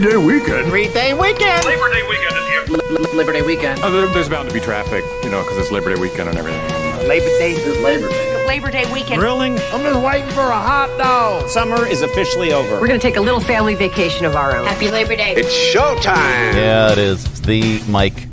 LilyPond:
\new Staff \with { instrumentName = "violin" } { \time 4/4 \tempo 4 = 112 ais'2 b'2 | cis''4 b'2 cis''4 | b'1 | cis''4 b'4 ais'4 c''4 |
cis''1 | b'1~ | b'4 cis''2.~ | cis''8 b'4 ais'8 fis'2 | }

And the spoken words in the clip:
day weekend. Three day weekend. Labor Day weekend is here. Labor Day weekend. Uh, there- there's bound to be traffic, you know, because it's Labor Day weekend and everything. And, uh, Labor Day is Labor Day. Labor Day weekend. Grilling? I'm just waiting for a hot dog. Summer is officially over. We're going to take a little family vacation of our own. Happy Labor Day. It's showtime. Yeah, it is. It's the Mike